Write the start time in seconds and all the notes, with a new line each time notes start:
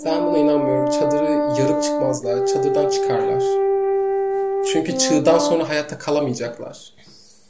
0.00 D4
2.22 G4
4.86 C4
5.22 D4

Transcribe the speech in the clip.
Ben buna inanmıyorum. Çadırı yarıp çıkmazlar. Çadırdan çıkarlar. Çünkü çığdan sonra hayatta kalamayacaklar.